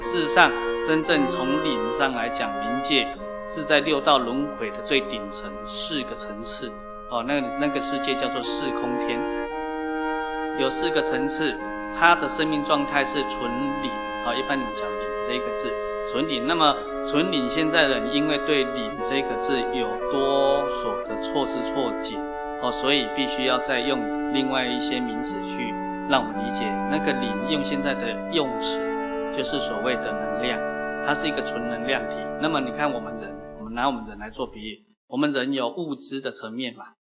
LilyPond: <<
  \new Staff \with { instrumentName = "flute" } { \time 4/4 \tempo 4 = 57 cis''4 g'16 dis''8. f''4 dis''4~ | dis''2. f''4 | gis''4 g''2 gis''4~ | gis''2 dis''2 |
e''2 fis''4 d''4 | e''4 fis''2. | a''4 g''4 e''4. d''8~ | d''1 | }
  \new Staff \with { instrumentName = "oboe" } { \time 4/4 ais'4 c''4 cis''4 c''4~ | c''2. cis''4 | ais'2. c''4~ | c''1 |
cis''2. b'4 | a'1~ | a'4 b'2 a'4 | fis'1 | }
  \new Staff \with { instrumentName = "clarinet" } { \time 4/4 f'4 fis'4 gis'2~ | gis'1 | f'4 dis'2.~ | dis'2 gis'2~ |
gis'2 fis'2 | e'4 d'2.~ | d'2. cis'4 | a1 | }
  \new Staff \with { instrumentName = "bassoon" } { \time 4/4 ais4 f8 dis8 cis4 gis4~ | gis2. cis'4 | d'4 dis'4 dis4 gis4~ | gis1 |
cis'2 ais4 b4 | cis'4 d'2. | fis4 g2 a4 | d1 | }
>>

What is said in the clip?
事实上，真正从灵上来讲，灵界是在六道轮回的最顶层四个层次哦，那个那个世界叫做四空天。有四个层次，它的生命状态是纯灵，哈，一般你们讲灵这一个字，纯灵。那么纯灵现在人因为对灵这个字有多所的错知错解，哦，所以必须要再用另外一些名词去让我们理解。那个领用现在的用词就是所谓的能量，它是一个纯能量体。那么你看我们人，我们拿我们人来做比喻，我们人有物质的层面嘛，